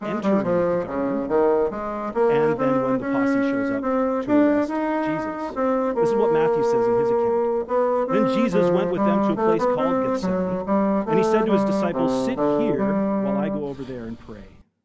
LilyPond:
\new Staff \with { instrumentName = "bassoon" } { \time 4/4 \tempo 4 = 141 gis8 g8 f4 cis4 dis4 | gis4 ais4 c'4 cis'4~ | cis'4 c'4 d'4 dis'4~ | dis'4 c'4 ais2~ |
ais2 b4 c'4 | f4 g4 a8 b8 c'4 | fis4 g4 a4 g4 | c4 d4 g2 | }